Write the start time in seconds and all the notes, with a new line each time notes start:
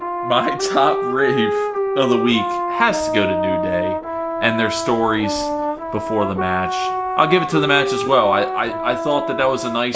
0.00 F4
0.58 G4
1.17 G#4
1.73 G4
2.31 F4
2.88 D#4
4.02 E4
5.21 D4
5.77 E4
6.37 F#4
7.50 G4
8.09 F#4
8.65 E4